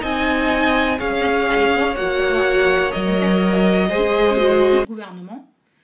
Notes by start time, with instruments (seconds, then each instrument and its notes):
0.00 cello C4, viola D#4, violin D#5 G#5
0.97 cello C#4, viola G#4, violin C#5 F5
1.95 cello A#3, viola F#4, violin F#5
2.90 cello F#3, viola A#4, violin D#5
3.89 cello G#3, viola G#4, violin C5
4.36 viola F#4